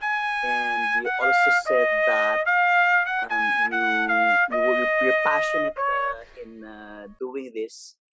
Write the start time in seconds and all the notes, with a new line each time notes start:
0.00 G#5
1.04 F#5
1.21 F5
1.65 D#5
2.45 F5
3.05 F#5
3.29 G#5
3.71 F#5
4.07 F5
4.50 D#5
5.76 C#5